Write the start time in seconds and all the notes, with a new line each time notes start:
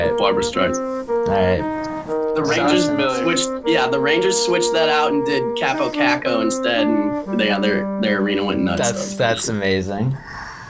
0.00 A#3
0.53 C4
1.07 A#3
1.56 D#4
2.05 D#3
2.61 D4
3.09 C4
3.63 A#3
5.72 D#4
5.93 D4
6.24 C4
6.74 D4
7.25 G3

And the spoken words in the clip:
All right. Barbra Streisand. All right. The Rangers Johnson. Switched. Yeah, the Rangers switched that out and did Capo Caco instead, and they got their their arena went nuts. That's so. that's amazing.